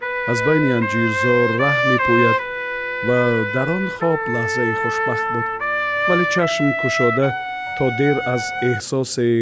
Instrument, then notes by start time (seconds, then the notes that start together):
trumpet
0.01 B4
0.81 C5
1.59 D5
1.99 C5
2.38 B4
4.00 A4
5.60 D5
6.40 E5
7.21 F#5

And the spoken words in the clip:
аз байни анҷирзор раҳ мепӯяд ва дар он хоб лаҳзаи хушбахт буд вале чашм кушода то дер аз эҳсосе